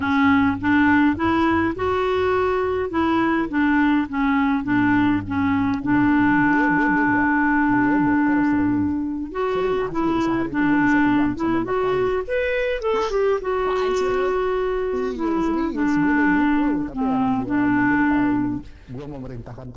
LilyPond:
\new Staff \with { instrumentName = "clarinet" } { \time 4/4 \tempo 4 = 103 cis'4 d'4 e'4 fis'4~ | fis'4 e'4 d'4 cis'4 | d'4 cis'4 d'2~ | d'1 |
fis'4 e'4 d'4. e'8 | fis'4 b'4 a'8 g'8 fis'4~ | fis'2 e'4 d'4~ | d'4 c'4 d'2 | }